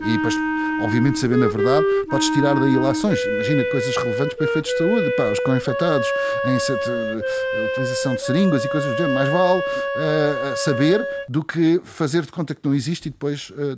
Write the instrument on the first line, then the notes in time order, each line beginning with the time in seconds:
clarinet
0.00 D#4
1.28 G#4
1.55 G4
2.05 D#4
3.06 B4
4.37 A#4
4.65 B4
5.65 C#5
7.18 C5
8.21 C#5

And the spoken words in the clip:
E depois obviamente, sabendo a verdade, podes tirar daí ilações. Imagina coisas relevantes para efeitos de saúde, pá, os co-infectados, a utilização de seringas e coisas do género. Mais vale uh, saber do que fazer de conta que não existe e depois uh,